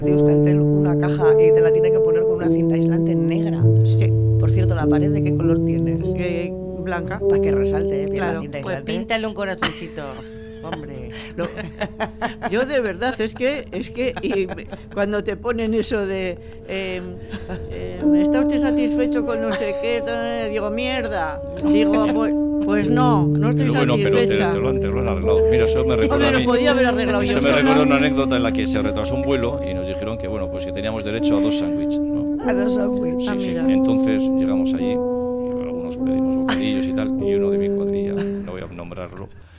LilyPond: \new Staff \with { instrumentName = "tuba" } { \time 4/4 \tempo 4 = 50 d4 a4 e4 a,4 | d8 e8 fis4 g4 a4~ | a1~ | a2. d'4 |
cis'2 d'4 d4 | g4 a4 b4 c'4 | cis'2 d'4 b4 | c'4 b4 c'4 g4 | }